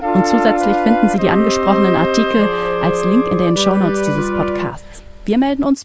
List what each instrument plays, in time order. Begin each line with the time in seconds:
0.00 bassoon D4, clarinet F4, oboe A4, flute F5
0.59 oboe B4
1.17 bassoon C4, clarinet G4, oboe C5, flute D#5
2.35 bassoon F3, clarinet G#4, flute D5
3.53 bassoon G3, clarinet G4, oboe B4
4.13 clarinet F4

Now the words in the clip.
Und zusätzlich finden Sie die angesprochenen Artikel als Link in den Shownotes dieses Podcasts. Wir melden uns